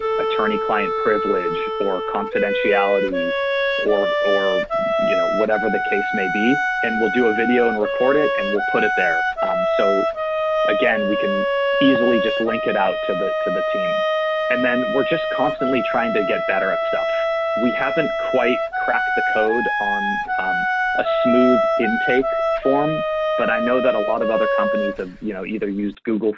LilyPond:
\new Staff \with { instrumentName = "clarinet" } { \time 4/4 \tempo 4 = 77 a'2. b'4 | cis''4 d''4 e''4 fis''4~ | fis''2 cis''4 fis''4 | e''4 dis''4 cis''2 |
dis''1 | e''1 | fis''4 gis''4 fis''4 e''4 | fis''8 e''8 dis''2 cis''4 | }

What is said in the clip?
attorney-client privilege or confidentiality or or you know whatever the case may be and we'll do a video and record it and we'll put it there. Um, so again we can easily just link it out to the to the team. And then we're just constantly trying to get better at stuff. We haven't quite cracked the code on um, a smooth intake form but i know that a lot of other companies have you know either used google